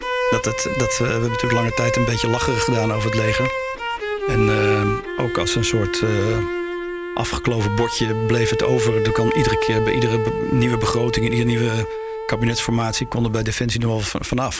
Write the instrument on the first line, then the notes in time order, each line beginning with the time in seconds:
violin
0.01 B4
0.41 C5
1.26 B4
1.68 C5
2.12 A#4
2.92 C5
3.78 A#4
3.99 G#4
4.20 G4
5.05 F4
7.57 A#4
7.98 A4